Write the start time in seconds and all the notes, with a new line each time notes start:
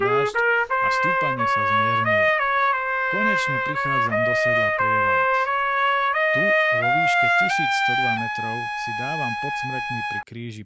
0.00 G#4
0.34 A#4
0.69 C5
1.37 C#5
2.05 D#5
2.39 C#5
2.73 C5
3.74 C#5
4.10 D#5
4.78 C5
5.45 C#5
6.13 D#5
6.82 F5
7.49 G5
8.17 G#5